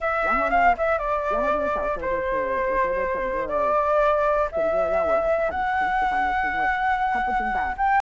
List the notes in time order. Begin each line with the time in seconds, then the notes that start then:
0.00 E5
0.50 F5
0.77 E5
0.98 D5
2.01 C5
3.48 D5
4.51 E5
5.50 F#5
7.77 G5